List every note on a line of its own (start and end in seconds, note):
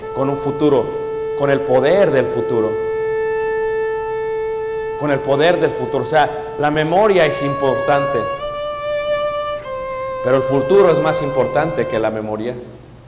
0.00 7.19 A4
7.19 8.39 C#5
8.39 9.59 D5
9.63 12.01 C5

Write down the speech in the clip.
Con un futuro, con el poder del futuro. Con el poder del futuro. O sea, la memoria es importante, pero el futuro es más importante que la memoria.